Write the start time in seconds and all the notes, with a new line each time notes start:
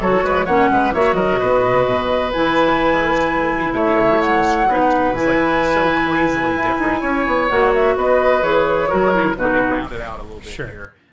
0.00 F#3 F#4 A4 C#5
0.23 G#3 B4
0.45 A#3 C#4 C#5 F#5
0.70 G#3 B4
0.93 A#3 F#4 C#5 E5
1.13 F#3 A#4 D#5
1.39 B3 B4
1.86 B2
2.32 E3 E4 G#5
3.73 A3 C#5 E5
4.21 F#5
4.68 B3 D#4 B4
5.13 E3 E4 G#5
6.56 E4
6.78 D#4
7.00 C#4 C#5
7.26 B3
7.48 A#3 F#4 F#5
7.73 E5
7.95 B3 B4 D#5
8.42 E3 G#4 C#5
8.88 F#3 F#4 A#4
9.12 E4
9.35 B2 D#4 F#4 B4